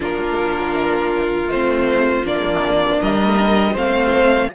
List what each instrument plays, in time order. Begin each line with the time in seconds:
0.00 cello A#3, viola D4, violin F4 A#4
1.48 cello A3, viola C4, violin C5
2.24 cello A#3, viola D4, violin D5
3.00 cello G3, violin A#4 D#5
3.72 cello A3, viola C4, violin C5 F5